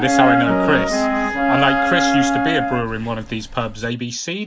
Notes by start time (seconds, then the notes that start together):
0.00 C#4 G#4 F5
0.44 F#3 A#4 D#5
0.88 G#3 C4 G#4
1.33 C#3 C#4 F5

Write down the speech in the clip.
This is how I know Chris. And like Chris used to be a brewer in one of these pubs, ABC.